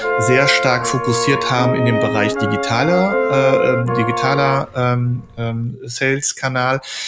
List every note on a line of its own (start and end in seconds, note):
0.00 0.77 A3
0.00 1.56 F4
0.00 0.79 C5
0.00 0.78 F5
0.79 1.55 A#3
0.79 1.54 A#4
0.79 1.57 C#5
1.54 2.31 C4
1.54 2.32 D#4
1.54 2.69 G#4
1.54 2.33 D#5
2.31 3.08 C#4
2.31 3.09 C#4
2.31 3.87 F5
2.70 3.08 A#4
3.08 3.85 A3
3.08 3.86 C4
3.08 3.84 C5
3.84 4.63 A#3
3.84 4.63 F4
3.84 4.61 A#4
3.84 4.64 C#5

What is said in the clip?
sehr stark fokussiert haben in dem Bereich digitaler, äh, ähm, digitaler ähm, ähm, Sales-Kanal